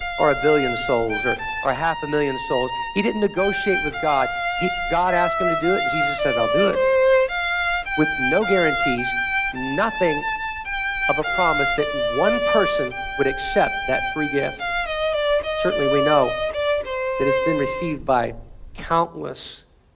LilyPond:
\new Staff \with { instrumentName = "violin" } { \time 4/4 \tempo 4 = 107 f''2 g''8 a''8 ais''4~ | ais''2 g''4 f''4~ | f''4 e''4 f''4 d''4 | c''4 f''4 g''4 f''4 |
g''4 a''2 g''4 | f''4 d''2 g''4~ | g''2 f''8 dis''8 d''8 dis''8 | d''4 dis''8 d''8 c''2 | }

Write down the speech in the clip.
or a billion souls, or, or half a million souls. He didn't negotiate with God. He, God asked him to do it, and Jesus says, I'll do it. With no guarantees, nothing of a promise that one person would accept that free gift. Certainly, we know that it's been received by countless,